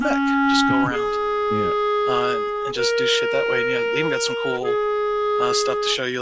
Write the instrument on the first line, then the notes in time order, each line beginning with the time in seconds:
clarinet
0.00 C#4
0.90 G#4
2.75 A#4
4.62 G#4